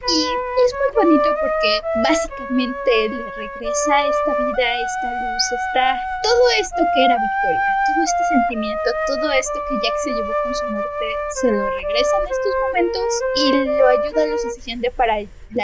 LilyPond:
\new Staff \with { instrumentName = "flute" } { \time 4/4 \tempo 4 = 132 b'4. cis''8 d''4 dis''4 | e''4 cis''2. | d''2 fis''2~ | fis''2~ fis''8. f''4 g''16~ |
g''4.~ g''16 f''4 dis''4~ dis''16~ | dis''8. d''2.~ d''16~ | d''4 c''4 d''4 c''4 | ais'4 c''4 d''4 ais'4 | }